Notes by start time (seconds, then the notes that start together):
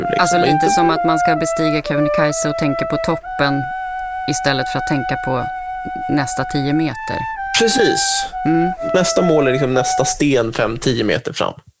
0.00 F5
0.45 G5
0.93 F5
1.35 E5
1.84 D5
2.28 E5
3.22 F#5
6.91 A5
7.36 G5
8.30 F#5
8.76 E5
9.71 F#5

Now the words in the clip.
Liksom? Alltså lite inte... som att man ska bestiga Kebnekaise och tänka på toppen istället för att tänka på nästa tio meter. Precis. Mm. Nästa mål är liksom nästa sten 5-10 meter fram.